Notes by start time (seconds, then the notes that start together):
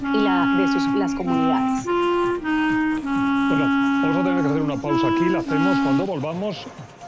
0.00 C#4
1.22 C4
1.83 F4
2.40 D#4
3.01 C#4
4.85 E4
5.44 C#4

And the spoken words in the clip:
y la de sus, las comunidades. Bueno, vamos a tener que hacer una pausa aquí, la hacemos. Cuando volvamos,